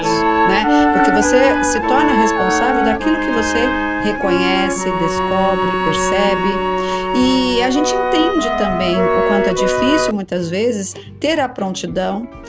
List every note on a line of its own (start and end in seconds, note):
0.00 0.59 A3
0.00 0.59 E4
0.00 0.62 C#5
0.00 0.62 A5
0.59 1.78 D4
0.59 1.20 A4
0.59 1.21 F#5
0.66 0.90 D4
0.90 1.20 C#4
1.20 1.81 B3
1.20 1.79 B4
1.20 1.81 G#5
1.79 3.00 A3
1.79 2.39 E4
1.79 2.99 C#5
1.79 2.36 A5
2.36 2.66 D#4
2.36 2.96 F#5
2.66 2.96 C#4
2.98 4.17 G#3
2.98 4.17 D#4
2.98 4.18 C5
2.98 4.76 G#5
4.17 4.75 C#4
4.17 4.79 F4
4.17 7.74 C#5
4.75 7.72 F#3
4.75 8.36 F#4
4.75 7.71 A#5
7.71 8.33 B3
7.71 8.91 D#5
7.71 8.30 F#5
8.35 8.94 G#3
8.35 8.94 B3
8.35 9.54 E5
8.91 9.54 A#3
8.91 10.11 F#4
8.91 9.51 C#5
9.54 10.11 B3
9.54 10.11 B4
9.54 10.11 D#5